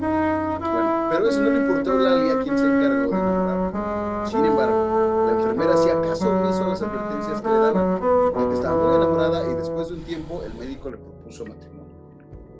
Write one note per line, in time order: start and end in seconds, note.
0.00 0.60 D#4
0.60 1.22 E4
1.23 1.85 C#4
1.86 2.45 C4
2.45 3.07 C#4
3.10 3.72 F#3
3.72 4.31 G#3
4.31 5.55 A3
5.55 6.17 E3
6.19 6.79 F#3
6.79 7.41 G#3
7.43 7.72 A3
7.72 7.99 F#3
7.99 8.30 B3
8.33 8.64 B2
8.64 9.88 E3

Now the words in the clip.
bueno, pero eso no le importó a Eulalia, quien se encargó de enamorarlo. Sin embargo, la enfermera hacía caso omiso a las advertencias que le daban, ya que estaba muy enamorada y después de un tiempo el médico le propuso matrimonio.